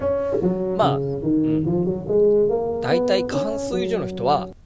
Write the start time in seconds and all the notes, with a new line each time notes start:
0.00 C#4
0.42 F#3
0.82 C#3
1.22 D#3
1.65 F3
1.85 F#3
2.08 G#3
2.48 A#3
2.88 B3
3.32 C#4
3.71 F#3